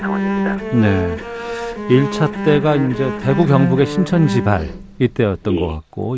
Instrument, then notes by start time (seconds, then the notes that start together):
cello
0.00 G3
0.59 A3
1.20 A#3
1.75 G#3
2.34 G3
2.61 D#3
2.92 G#3
3.22 G3
3.47 F3
3.79 D3
4.08 G3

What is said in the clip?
상황입니다. 네. 1차 때가 이제 대구 경북의 신천지발 이때였던 예. 것 같고